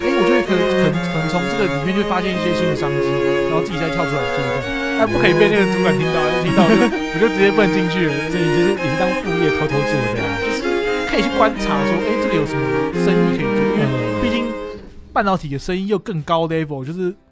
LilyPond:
<<
  \new Staff \with { instrumentName = "violin" } { \time 4/4 \tempo 4 = 130 cis''4 dis''4 f''2 | dis''2 cis''2 | f''2 fis''4 gis''4 | ais''4 gis''4 ais''4 g''4~ |
g''4. gis''8 ais''4 gis''4 | g''4 gis''4 g''4 f''4~ | f''4 dis''8 cis''8 c''4 ais'4 | gis'4 ais'4 c''2 | }
  \new Staff \with { instrumentName = "violin" } { \time 4/4 ais'4 c''4 cis''2~ | cis''4 c''4 gis'2 | cis''2. b'4 | ais'4 dis''4 cis''4 ais'4~ |
ais'2. c''4 | g'4 c''4 ais'4 gis'4 | cis''8 c''8 ais'4. gis'8 g'4 | f'4 dis'2. | }
  \new Staff \with { instrumentName = "viola" } { \time 4/4 f'4 fis'4 gis'2~ | gis'4. fis'8 f'2 | gis'2 cis'4 f'4 | fis'2 e'4 dis'4~ |
dis'2 f'4 dis'4~ | dis'2 cis'8 dis'8 f'8 dis'8 | cis'4 dis'2~ dis'8 cis'8 | c'4 ais4 gis2 | }
  \new Staff \with { instrumentName = "cello" } { \time 4/4 ais4 gis8 fis8 f8 dis8 cis4 | gis4 gis,4 cis2 | cis'4 b4 ais4 gis4 | fis4 b4 cis'4 dis'4 |
dis4 dis'4 d'4 c'4 | ais4 gis4 ais8 c'8 cis'8 c'8 | ais8 gis8 g4 gis4 dis4 | f4 g4 gis2 | }
>>